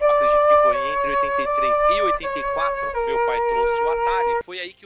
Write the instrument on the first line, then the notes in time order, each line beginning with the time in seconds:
flute
0.00 D5
0.72 C#5
1.44 D5
2.22 C#5
2.94 A#4